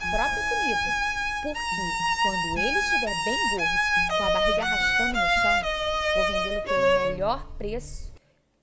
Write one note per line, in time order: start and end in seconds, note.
0.00 1.54 G#5
1.54 2.56 A#5
2.56 3.06 G#5
3.06 3.58 A#5
3.58 4.09 G#5
4.09 4.61 D#5
4.62 5.13 F#5
5.14 5.62 F5
5.62 6.65 D#5
6.66 7.18 C#5